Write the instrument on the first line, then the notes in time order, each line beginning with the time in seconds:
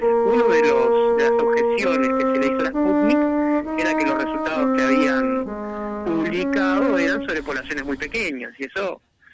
bassoon
0.00 A#3
1.80 C4
2.72 D4
3.64 D#4
4.54 C4
5.45 G#3
6.35 C#4